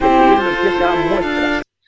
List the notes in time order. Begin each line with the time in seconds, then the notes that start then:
0.00 C4 E4 G4 C5
0.37 F4 A4
0.82 E4
1.21 D4 F5